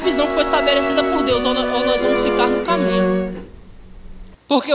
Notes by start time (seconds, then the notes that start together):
0.00 A#3 C#4 F#4 E5
1.31 B3 D5
1.97 G#3 F4
2.65 F#3 A#3 F#4 C#5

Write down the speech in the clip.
visão que foi estabelecida por Deus, ou nós vamos ficar no caminho. Porque